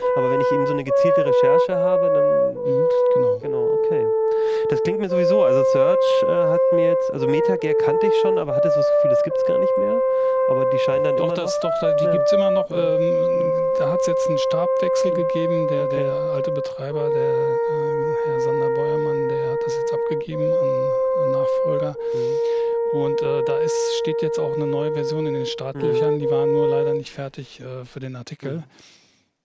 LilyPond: \new Staff \with { instrumentName = "horn" } { \time 4/4 \tempo 4 = 71 b'4 cis''8 b'8 cis''4 b'4 | a'2 c''2~ | c''8 ais'8 a'4 d''4 c''4~ | c''4. d''16 e''16 d''4 c''4~ |
c''1 | ais'1 | c''2 ais'2~ | ais'2~ ais'8 a'8 ais'4 | }